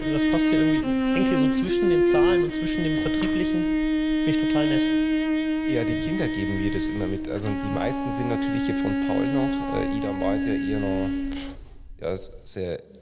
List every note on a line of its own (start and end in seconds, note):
0.00 0.82 D#4
0.83 1.65 C4
1.67 2.48 F4
2.48 7.42 D#4
7.42 11.53 C#4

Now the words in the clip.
das passt hier irgendwie, hängt hier so zwischen den Zahlen und zwischen dem Vertrieblichen. Finde ich total nett. Ja, die Kinder geben mir das immer mit. Also die meisten sind natürlich hier von Paul noch. Äh, Ida malt ja eher noch ja, sehr